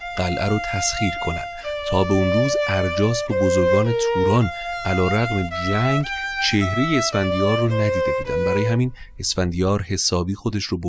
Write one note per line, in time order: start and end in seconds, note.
0.00 1.64 F5
1.64 3.29 D5
3.30 3.84 C5
3.84 4.39 A#4
4.41 5.50 F5
5.50 6.03 E5
6.03 6.58 G5
6.60 7.12 E5
7.12 7.67 D5
7.69 8.24 C5
8.24 8.79 B4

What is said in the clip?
قلعه رو تسخیر کنند تا به اون روز ارجاس با بزرگان توران علا رقم جنگ چهره اسفندیار رو ندیده بودند برای همین اسفندیار حسابی خودش رو به